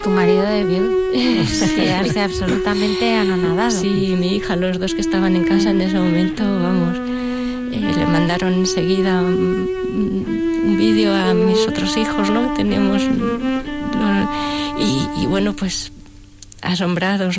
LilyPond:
\new Staff \with { instrumentName = "viola" } { \time 4/4 \tempo 4 = 123 gis'4 fis'4. e'8 dis'4 | fis'1~ | fis'2 e'2 | dis'4 b2. |
d'4 fis'2.~ | fis'4 e'2 a4 | d'2 c'4 ais8 c'8 | d'1 | }